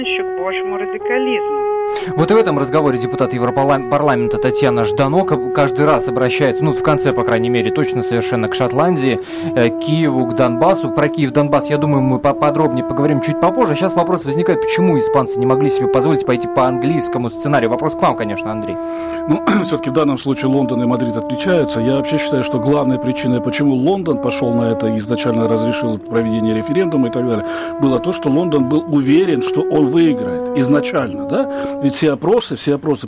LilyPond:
\new Staff \with { instrumentName = "horn" } { \time 4/4 \tempo 4 = 60 fis'4 gis'4 fis'2 | gis'4 fis'2.~ | fis'4~ fis'16 e'2 d'8.~ | d'16 e'2 a'4 g'8.~ |
g'16 f'4 e'2~ e'8.~ | e'16 d'2.~ d'8. | cis'4 d'4 e'2~ | e'4 fis'4 b4 cis'4 | }